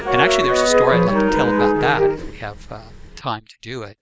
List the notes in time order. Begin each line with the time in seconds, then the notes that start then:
0.00 A#3 F#4 C#5 F#5
0.24 E5
0.45 B3 D#5
0.67 G#4 B4
0.87 F3 C#5
1.06 G3 D#4 A#4
1.32 G#3 B4
1.51 G#4
1.75 D#3 A#4
1.95 G4